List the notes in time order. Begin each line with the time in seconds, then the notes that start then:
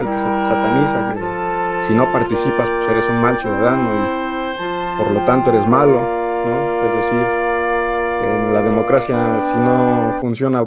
0.00 G3 E4 A#4 G5
1.14 F3 F4 A4 A5
2.29 A#3 D5 G5
3.40 C4 E4 C5
4.56 F3 F4 A5
5.14 G5
5.67 A#3 D5 F5
9.09 B3 D4 G5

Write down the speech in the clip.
el que se sataniza, que si no participas, pues eres un mal ciudadano y por lo tanto eres malo, ¿no? Es decir, en la democracia, si no funciona